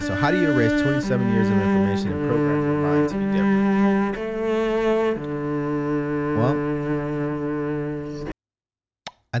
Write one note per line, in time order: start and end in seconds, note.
0.00 1.03 D4
1.03 2.06 G3
2.07 3.10 D3
3.10 4.14 G3
4.15 5.15 A3
5.15 8.26 D3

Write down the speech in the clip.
so how do you erase 27 years of information and program your mind to be different? Well, I